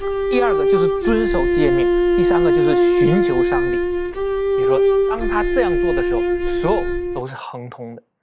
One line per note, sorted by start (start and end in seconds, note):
0.00 1.02 G4
1.02 4.12 F4
4.14 5.17 G4
5.19 7.21 F4